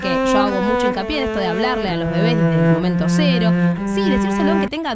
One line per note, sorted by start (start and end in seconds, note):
0.01 0.48 C4
0.48 0.94 B3
0.94 1.87 A3
1.89 2.82 E3
2.82 3.75 F3
3.77 4.68 G3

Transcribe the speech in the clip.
que yo hago mucho hincapié en esto de hablarle a los bebés desde el momento cero. Sí, decírselo aunque tenga